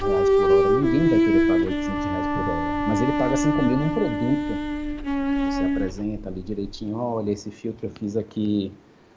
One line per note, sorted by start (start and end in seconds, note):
0.00 0.82 G4
0.82 1.66 E4
1.67 5.03 D4
5.03 5.88 C#4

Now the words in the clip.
reais por hora, ninguém vai querer pagar 800 reais por hora, mas ele paga 5 mil num produto que você apresenta ali direitinho, olha, esse filtro eu fiz aqui